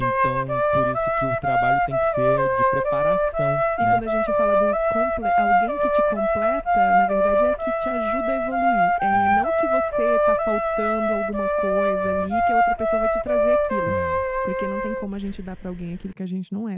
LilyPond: \new Staff \with { instrumentName = "flute" } { \time 4/4 \tempo 4 = 127 c''4 d''4 e''4 f''4 | e''8 d''8 c''4 d''4 e''4 | f''8 e''8 d''4 e''4 f''4 | d''4 e''4 f''4 d''4 |
e''2 f''4 g''4 | e''4 d''4 e''2 | d''2 f''4 e''4 | d''4 c''2. | }